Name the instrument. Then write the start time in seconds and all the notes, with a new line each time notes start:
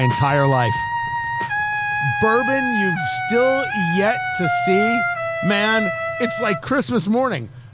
trumpet
0.00 A#5
1.48 G#5
2.96 F#5
3.70 G#5
4.06 F#5
4.43 F5
5.15 E5